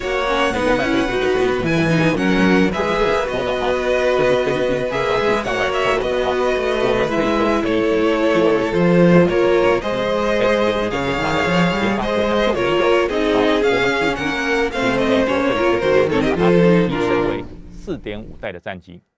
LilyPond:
<<
  \new Staff \with { instrumentName = "violin" } { \time 4/4 \tempo 4 = 110 fis''2. gis''4 | fis''4 e''4 dis''2~ | dis''4 e''4 fis''8 e''8 dis''4~ | dis''4 e''4 cis''2 |
c''4 cis''4 dis''2 | f''2 dis''4 cis''4 | dis''4 f''4 fis''4 f''8 dis''8 | cis''4 c''8 cis''16 dis''16 c''4 ais'4 | }
  \new Staff \with { instrumentName = "violin" } { \time 4/4 cis''4 b'2. | ais'4 b'2.~ | b'2 cis''4 b'4~ | b'2 a'2~ |
a'4 ais'4 c''2 | cis''2 c''4 ais'4 | gis'2 ais'4 c''4~ | c''8 ais'4 a'16 g'16 a'4 f'4 | }
  \new Staff \with { instrumentName = "viola" } { \time 4/4 fis'8 cis'8 dis'8 e'8 fis'4 e'8 dis'8 | cis'4 gis'4 fis'2~ | fis'4 gis'4 fis'2~ | fis'4 e'2. |
f'2 gis'2~ | gis'2. f'4 | dis'4 cis'2 c'4 | cis'8 f'8 fis'8 c'8 f'8 dis'8 d'4 | }
  \new Staff \with { instrumentName = "cello" } { \time 4/4 ais4 b8 cis'8 dis'8 b8 e4 | fis4 gis8 ais8 b2~ | b4 ais8 gis8 ais4 b4 | a4 gis4 a2 |
f4 ais4 gis2 | cis8 dis8 f8 g8 gis4 ais4 | c'4 cis'4 ais4 a4 | ais4 dis4 f4 ais,4 | }
>>